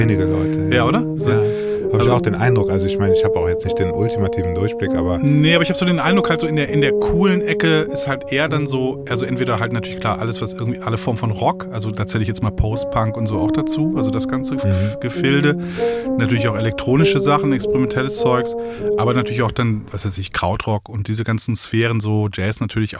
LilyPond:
\new Staff \with { instrumentName = "tuba" } { \time 4/4 \tempo 4 = 99 dis2 gis4 g8 f8 | g4 a4 ais2 | c'4 cis'4 ais4 gis4~ | gis4 cis'4 cis4 fis4~ |
fis1~ | fis4 cis'4 dis'4 c'4 | cis'4 f4 ais8 c'8 cis'4 | g4 gis4 ais4 gis4 | }